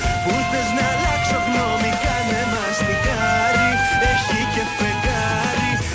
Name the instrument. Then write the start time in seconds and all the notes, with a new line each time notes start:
trumpet
0.00 F5
2.61 D#5
3.19 F5
3.71 G5
4.22 G#5